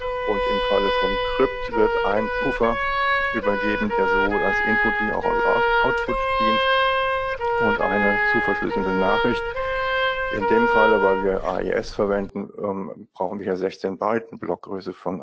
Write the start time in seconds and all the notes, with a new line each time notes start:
0.00 B4
1.71 A#4
2.15 B4
2.62 C#5
3.42 B4
3.89 A#4
4.29 G#4
5.22 A#4
6.07 C5
7.39 A#4
7.79 G#4
8.69 A#4
9.54 C5
10.40 A#4